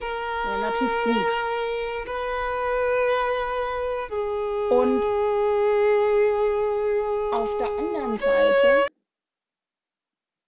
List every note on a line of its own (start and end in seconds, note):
0.01 2.05 A#4
2.06 4.09 B4
4.09 8.18 G#4
8.21 8.88 C#5